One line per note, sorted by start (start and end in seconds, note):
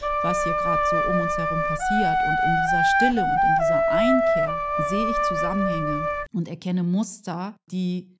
0.01 1.79 D5
1.79 2.66 F#5
2.66 3.11 G5
3.15 3.36 F#5
3.36 3.59 G5
3.59 4.47 E5
4.47 6.26 D5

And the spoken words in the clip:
was hier gerade so um uns herum passiert. Und in dieser Stille und in dieser Einkehr sehe ich Zusammenhänge und erkenne Muster, die